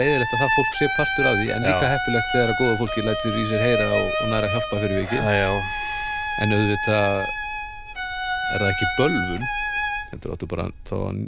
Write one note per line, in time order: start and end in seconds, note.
0.00 0.72 A5
0.73 1.46 G5
1.46 2.86 F#5
2.86 5.03 D#5
5.08 7.95 G#5
7.95 9.39 F#5
9.40 10.12 G#5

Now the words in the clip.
leiðilegt að það fólk sé partur af því en líka Já. heppilegt þegar að góða fólki lætur í sér heyra og, og næra hjálpa fyrir Já, já, en auðvitað er það ekki bölvun þetta áttu bara þá að